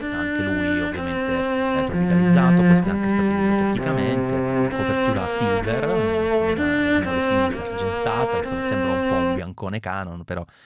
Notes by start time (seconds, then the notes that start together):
0.00 D4
0.95 C4
1.92 F3
2.83 G3
3.78 C3
4.71 C4
5.16 A#3
5.65 A3
6.57 D4
7.04 C4
7.53 A#3
8.43 C4